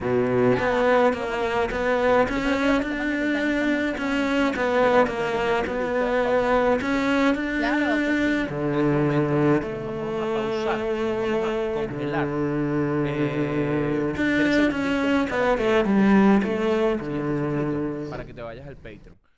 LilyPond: \new Staff \with { instrumentName = "cello" } { \time 4/4 \tempo 4 = 106 b,4 b4 ais4 b4 | cis'4 d'2 cis'4 | b4 ais4 b2 | cis'4 d'2 d4~ |
d4 a2.~ | a4 d2.~ | d4 d'4 cis'4 b8 a8 | g4 a4 d2 | }